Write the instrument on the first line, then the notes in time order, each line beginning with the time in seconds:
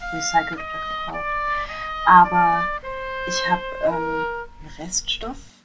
oboe
0.00 F5
0.56 D#5
1.12 D5
1.67 D#5
2.23 D5
2.82 C5
3.89 A#4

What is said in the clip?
recycelt oder gebraucht. Aber ich habe ähm, einen Reststoff